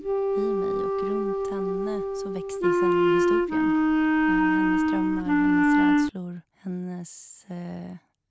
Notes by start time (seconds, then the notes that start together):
0.00 G4
2.60 F4
3.47 D#4
5.25 D4